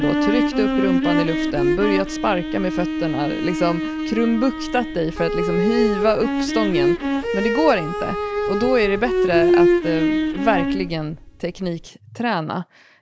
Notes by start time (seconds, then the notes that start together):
0.00 D4
0.51 C4
1.02 D4
1.25 D#4
1.55 F4
1.79 D4
2.05 D#4
5.16 G#4
6.22 C#4
6.47 D#4
6.72 F4
7.00 C#4
7.22 A#4
7.74 G#4
9.04 F#4
9.31 F4
9.81 D#4
10.35 C#4